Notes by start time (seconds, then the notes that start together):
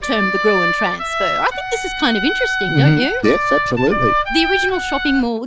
0.01 D5
0.98 E5
1.50 F#5
3.23 D5
3.76 A5
3.90 D5
4.25 G5
4.72 F#5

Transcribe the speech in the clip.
term, the Gruen transfer. I think this is kind of interesting, don't Mhm. you? Yes, absolutely. The original shopping mall.